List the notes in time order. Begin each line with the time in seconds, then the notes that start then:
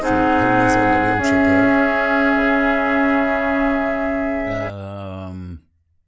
0.00 C4 D#4 G#4 F#5
1.17 C#4 E5
2.35 C#3